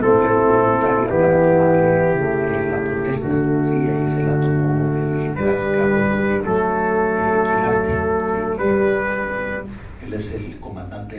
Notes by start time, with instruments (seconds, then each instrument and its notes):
0.00 tuba A3, trombone C4, horn E4, trumpet A4
1.08 tuba E3, trombone B3, trumpet G4
2.13 tuba C#3, trombone A3
3.21 tuba D3, horn D4, trumpet F#4
5.35 trombone G3, tuba G3, trumpet B4
6.45 tuba F#3, trombone A3, trumpet A4
8.57 tuba G3, trombone G3, trumpet B4